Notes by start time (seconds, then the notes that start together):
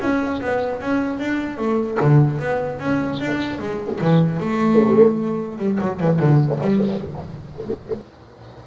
0.00 C#4
0.40 B3
0.80 C#4
1.19 D4
1.57 A3
2.00 D3
2.39 B3
2.79 C#4
3.19 D4
3.59 G#3
4.01 E3
4.40 A3
5.58 G3
5.81 F#3
6.00 E3
6.19 D3
6.61 G3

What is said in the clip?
Não temos condições. Não temos condições. E por isso, foi o erro que a direção nacional do partido cometeu.